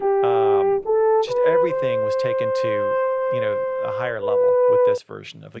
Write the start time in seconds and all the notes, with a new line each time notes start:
0.00 G4
0.85 A4
1.27 B4
1.68 C5
4.19 B4